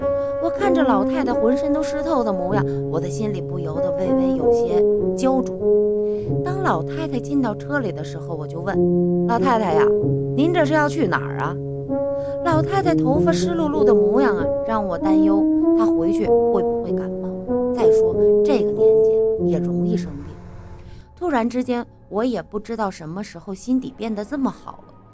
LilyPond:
\new Staff \with { instrumentName = "tuba" } { \time 4/4 \tempo 4 = 96 cis'4 c'4 cis'2 | cis2 cis'8 c'8 ais8 gis8 | fis4 gis4 cis2~ | cis2 f4 fis8 gis8 |
cis2. cis'4 | cis8 dis8 f8 fis8 gis4 cis'4 | dis'4 e'4 ais4 fis4 | b8 a8 gis4 a4 f4 | }